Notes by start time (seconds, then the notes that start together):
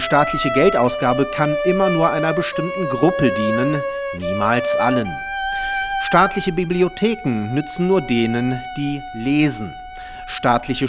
0.00 E5
0.87 D5
2.51 C#5
4.21 D5
5.04 G5
6.70 F#5